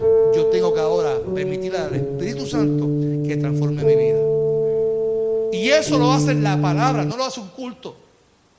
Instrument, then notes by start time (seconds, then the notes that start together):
tuba
0.00 A3
1.24 F#3
1.91 C#3
2.51 D3
3.80 A3
5.86 D3